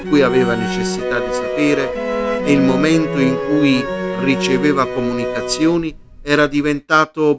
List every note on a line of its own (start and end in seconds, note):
0.00 0.97 F#3
0.00 1.90 F#4
0.00 0.98 F#5
0.08 1.01 A#4
0.98 1.45 B3
0.98 3.83 B4
0.98 1.93 D#5
1.45 1.93 A#3
1.93 2.39 G#3
1.93 2.88 B3
1.93 2.42 E5
2.39 2.86 F#3
2.39 2.89 D#5
2.88 3.38 E3
2.88 3.83 G#4
2.88 4.80 C#5
3.40 3.87 C#3
3.83 4.80 F#3
3.83 5.73 F#4
3.83 4.78 A#4
4.80 5.75 B2
4.80 5.78 B4
4.80 5.76 D#5